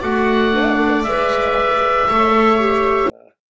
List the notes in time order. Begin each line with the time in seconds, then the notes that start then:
0.00 A3 F#4 D5 F#5
0.52 D4
1.03 G#3 B4 E5
2.08 A3 A4 C#5
2.59 G4